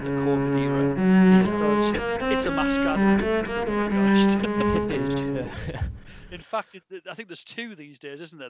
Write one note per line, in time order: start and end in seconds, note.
0.00 0.96 C#3
0.96 1.45 F#3
1.45 1.94 G#3
1.97 2.20 A#3
2.20 2.44 C4
2.47 2.94 C#4
2.94 3.19 G3
3.20 3.45 A3
3.45 3.66 A#3
3.66 3.90 G#3
3.90 4.39 G3
4.40 4.90 G#3
4.92 5.41 C#3